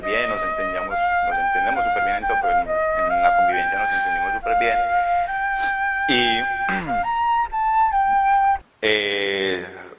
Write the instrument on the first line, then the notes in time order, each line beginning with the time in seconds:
flute
0.01 D#5
0.89 F5
1.31 G5
1.75 F5
2.21 G5
2.42 F5
2.65 D#5
3.09 F5
3.51 G5
4.42 F5
5.26 G5
6.87 F5
7.03 A#5
7.51 A5
7.91 G5